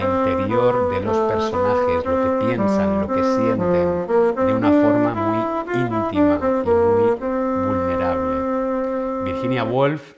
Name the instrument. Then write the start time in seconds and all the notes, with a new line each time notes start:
bassoon
0.00 C4
0.48 B3
1.05 A3
1.51 B3
2.04 C4
2.56 G3
3.07 C4
3.57 F3
4.07 A#3
4.35 C4
4.60 D4
5.14 E4
5.66 F4
5.90 E4
6.13 D4
6.40 C4
6.65 A#3
7.19 C4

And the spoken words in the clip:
interior de los personajes, lo que piensan, lo que sienten, de una forma muy íntima y muy vulnerable. Virginia Woolf